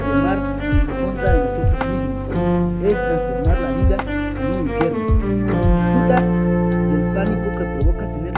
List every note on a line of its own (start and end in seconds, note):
0.00 0.58 C#4
0.59 0.88 D4
0.90 1.16 C4
1.16 1.72 B3
1.72 2.31 C4
2.34 2.90 F3
2.90 3.48 B3
3.52 4.06 C4
4.06 4.35 D4
4.37 4.66 C4
4.66 4.93 A#3
4.93 5.20 A3
5.20 5.49 G3
5.51 7.26 F3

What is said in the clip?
remar en contra de nosotros mismos. Es transformar la vida en un infierno. Disfruta del pánico que provoca tener